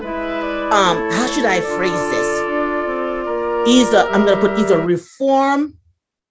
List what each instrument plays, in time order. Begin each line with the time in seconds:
0.00 bassoon G#3, clarinet E4, oboe B4, flute E5
0.41 flute D5
0.83 bassoon A3, oboe A4, flute C#5
1.62 bassoon D3, clarinet F4, flute D5
2.46 bassoon D4
2.85 bassoon C4
3.24 bassoon A#3, oboe A#4
4.06 bassoon G3, clarinet G4, flute E5